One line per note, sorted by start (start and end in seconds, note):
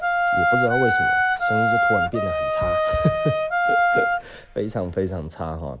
0.00 0.68 F5
0.68 1.38 F#5
1.38 2.08 F5
2.12 3.49 D#5
3.49 4.19 F5